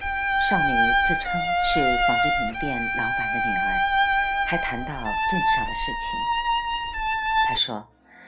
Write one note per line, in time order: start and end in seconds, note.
0.00 1.24 G5
1.24 2.50 F5
2.53 5.04 G5
5.04 5.67 A5
5.67 6.93 A#5
6.93 7.56 A5